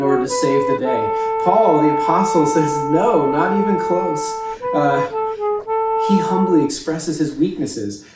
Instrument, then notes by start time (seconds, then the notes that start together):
saxophone
0.00 F#4
0.27 B4
0.82 A4
4.59 B4
5.09 A4
5.35 G#4
5.65 A4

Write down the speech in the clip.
order to save the day. Paul, the apostle, says, No, not even close. Uh, he humbly expresses his weaknesses.